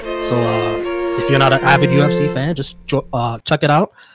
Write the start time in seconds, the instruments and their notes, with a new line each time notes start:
0.00 cello A3, viola F4, violin C5 D#5
0.83 cello A#3, violin A#4 C#5
1.60 cello F3, violin C5
1.99 violin A4